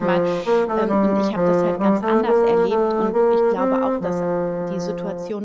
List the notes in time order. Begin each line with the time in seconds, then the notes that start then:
0.00 F3
0.45 A#3
0.67 A3
0.88 G3
1.35 F3
1.78 G3
2.01 A3
2.26 A#3
2.68 A3
3.12 A#3
3.56 C4
3.99 F3